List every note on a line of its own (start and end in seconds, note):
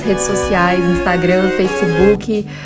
0.00 0.53 B3
0.00 0.54 F#4
0.00 0.55 D5
0.00 1.08 G#5
0.53 1.07 C#4
0.53 1.09 F4
0.53 1.35 C#5
1.07 1.60 D#4
1.07 1.62 F#4
1.07 1.62 F#5
1.37 1.62 C5
1.62 2.15 C#4
1.62 2.15 G#4
1.62 1.89 C#5
1.62 2.15 G#5
1.90 2.15 C5